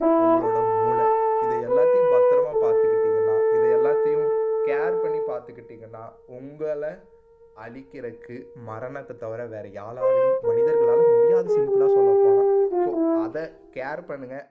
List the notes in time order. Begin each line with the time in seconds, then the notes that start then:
0.01 E4
0.41 A4
1.66 B4
2.52 A4
5.42 A#4
9.99 C5
10.43 A#4
11.46 G#4
11.66 G4
12.71 F4
12.92 E4